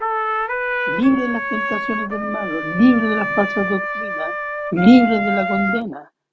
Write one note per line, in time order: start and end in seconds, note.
0.00 0.48 A4
0.48 1.01 B4
1.02 2.09 C#5
2.10 4.75 D5
4.76 5.82 F5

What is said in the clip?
Libres de las tentaciones del malo, libres de las falsas doctrinas, libres de la condena,